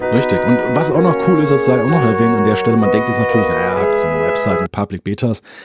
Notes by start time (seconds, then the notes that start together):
0.00 B3 D#4 F#4 B4
0.91 A#3 C#4 C#5
1.41 G#4
1.87 F#3 F#4 A#4
2.80 B3 B4 D#5
3.28 A#3
3.74 G#3 G#4 E5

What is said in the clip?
Richtig. Und, und was auch noch cool ist, das sei auch noch erwähnt an der Stelle, man denkt jetzt natürlich, naja, so eine Website mit Public Betas,